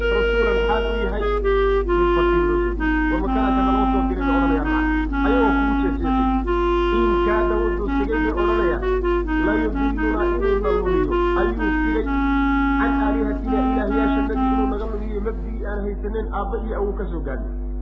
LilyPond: \new Staff \with { instrumentName = "clarinet" } { \time 4/4 \tempo 4 = 130 ais'2~ ais'8 gis'8 g'4 | f'2 dis'4 c'4~ | c'4 cis'4 dis'4 cis'4~ | cis'4 c'4 f'2~ |
f'4 cis'8 dis'8 f'4 fis'8 f'8 | dis'4 cis'8 dis'8 f'8 g'8 gis'8 fis'8 | f'4 dis'4 cis'2~ | cis'4 c'4 cis'4 c'4 | }